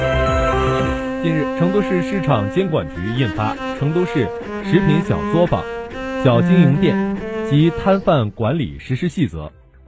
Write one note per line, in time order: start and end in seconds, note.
0.00 2.95 C4
2.95 3.16 F4
3.17 3.36 D#4
3.36 3.57 C#4
3.57 3.77 C4
3.77 4.40 A#3
4.45 4.63 G#3
4.63 5.05 G3
5.05 5.47 G#3
5.48 5.90 A#3
5.93 6.32 C4
6.32 6.73 F3
6.73 7.15 G3
7.19 7.58 A3
7.58 8.01 A#3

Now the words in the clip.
近日，成都市市场监管局印发《成都市食品小作坊、小经营店及摊贩管理实施细则》。